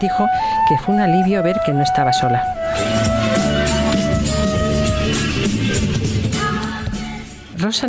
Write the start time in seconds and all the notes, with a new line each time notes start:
0.00 F#5
0.37 A5
0.83 F#5
1.29 E5
1.71 F#5
2.53 E5
4.25 D#5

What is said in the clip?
dijo que fue un alivio ver que no estaba sola. Rosa